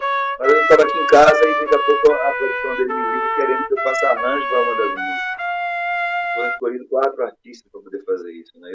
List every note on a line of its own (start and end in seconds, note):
0.00 0.40 C#5
0.43 0.81 E5
0.81 1.22 C#5
1.26 1.66 D5
1.66 2.07 C#5
2.08 2.88 B4
2.88 3.71 A4
3.75 4.16 E5
4.16 4.96 C#5
4.96 5.37 F#5
5.37 6.60 F5